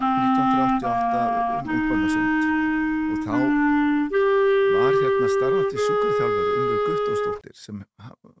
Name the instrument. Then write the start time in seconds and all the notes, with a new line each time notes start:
clarinet
0.00 C4
0.81 A#3
1.64 D#4
3.28 D4
4.10 G4
5.73 G#4